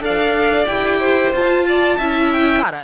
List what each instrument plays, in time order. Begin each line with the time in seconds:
0.00 cello D4, viola A4, violin D5 F5
0.66 cello E4, viola G4, violin G5
0.99 violin C5
1.32 cello F4, viola F4, violin A5
1.68 violin D5
1.97 cello C#4, viola E4, violin E5
2.32 violin G5